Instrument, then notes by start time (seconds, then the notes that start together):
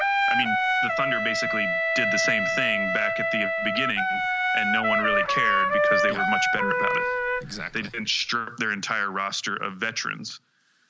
trumpet
0.00 G5
0.44 F#5
0.88 E5
3.96 F#5
4.83 E5
5.02 D5
5.27 C#5
5.69 D5
6.17 F#5
6.58 B4